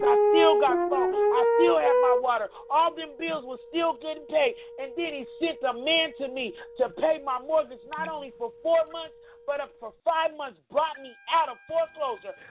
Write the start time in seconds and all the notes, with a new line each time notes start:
0.00 G#4
0.68 F4
0.90 F#4
1.12 G#4
1.33 A#4
1.82 B4
2.24 A#4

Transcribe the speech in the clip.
I still got phone. I still have my water. All them bills were still getting paid. And then he sent a man to me to pay my mortgage not only for four months, but for five months, brought me out of foreclosure.